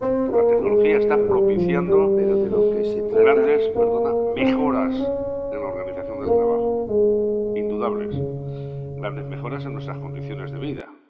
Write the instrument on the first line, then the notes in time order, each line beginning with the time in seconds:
tuba
0.01 C4
0.31 A#3
0.64 G#3
1.27 G3
1.55 F3
1.87 G3
2.50 G#3
3.12 A3
3.75 A#3
4.38 C4
4.98 C#4
6.25 A#3
6.88 G#3
8.12 C#3